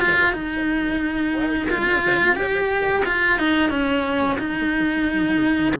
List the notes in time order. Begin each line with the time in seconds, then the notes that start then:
0.00 F4
0.32 D#4
1.69 F4
2.35 G4
3.05 F4
3.38 D#4
3.70 C#4
4.39 D#4